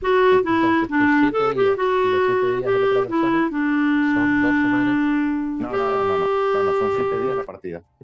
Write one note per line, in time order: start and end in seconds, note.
0.02 0.43 F#4
0.43 0.87 E4
0.88 1.31 D4
1.31 1.53 A4
1.55 1.76 G4
1.76 2.63 F#4
2.63 3.06 G4
3.07 3.50 E4
3.50 5.69 D4
5.70 7.45 G4